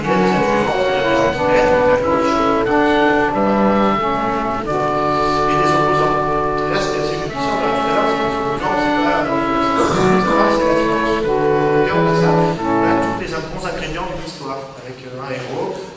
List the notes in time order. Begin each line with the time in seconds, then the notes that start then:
0.00 F#3 C#4 A#4 F#5
0.34 G#3 B4
0.67 A#3 F#4 C#5
0.99 E4
1.33 B3 D4 B4
1.99 C#4 E4 E5
2.35 A4
2.65 D4 F#5
3.34 G3 B4 E5
3.94 A3 C#4 A4
4.64 D3 F#4 D5
7.25 A3 C#4 E5
8.59 D4 F#5
9.23 C#4 E4 E5
9.92 F#3 F#4 D5
10.22 G#3 E4 B4
10.58 A3 C#5
10.93 A4
11.22 D3 F#4 B4
11.89 E3 E4 G#4
12.22 D4
12.55 A2 C#4 E4 A4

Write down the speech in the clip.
Et il a des adjuvants, c'est-à-dire des gens qui l'aident, donc à gauche, Martine, à un moment il parle de Martine, tout le monde euh, et des opposants. Là c'était assez judicieux, on verra tout à l'heure, c'est que les opposants, c'est pas Nicolas etc., c'est la finance. Donc en tout cas on a ça, on a tous les bons ingrédients d'une histoire, avec euh, un héros